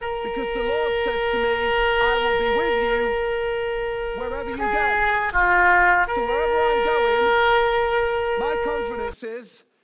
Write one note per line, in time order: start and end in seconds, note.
0.01 4.57 A#4
4.58 5.32 G#4
5.32 6.07 F4
6.07 9.11 A#4